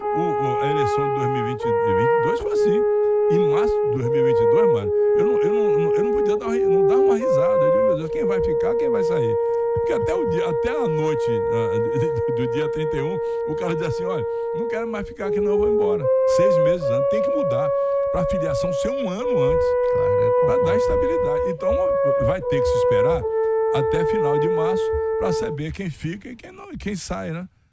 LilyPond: \new Staff \with { instrumentName = "horn" } { \time 4/4 \tempo 4 = 75 gis'2 ais'4 gis'4~ | gis'4 ais'4 gis'2 | g'4 c''4 ais'2~ | ais'1~ |
ais'2. gis'4 | c''4 cis''2. | b'2. cis''4 | b'4 a'2. | }